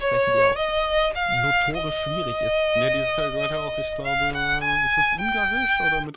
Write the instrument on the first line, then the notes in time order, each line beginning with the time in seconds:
violin
0.00 C#5
0.55 D#5
1.15 F5
1.74 D#5
4.03 F5
4.34 F#5
4.61 G#5
5.18 G5